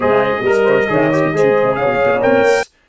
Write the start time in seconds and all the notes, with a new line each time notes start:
0.00 G#3 G#4 C5 D#5
0.41 G3 A#4
0.63 C5
0.87 D#3 G#4 C#5
1.12 G4
1.33 G#3 G#4 C5
1.75 C#4 C#5 F5
2.20 C4 A#4 G5
2.44 A#3